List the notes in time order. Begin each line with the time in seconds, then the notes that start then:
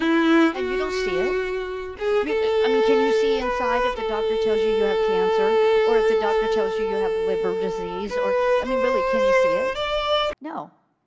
0.00 E4
0.54 F#4
1.98 G#4
2.27 A4
3.40 B4
3.95 A4
8.09 B4
8.65 C5
9.75 D5